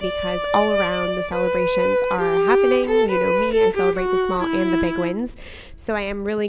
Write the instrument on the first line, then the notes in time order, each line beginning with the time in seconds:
violin
0.00 D5
1.31 B4
2.18 G4
2.87 A4
3.08 B4
3.51 A4
3.74 G4
3.95 F#4
4.39 E4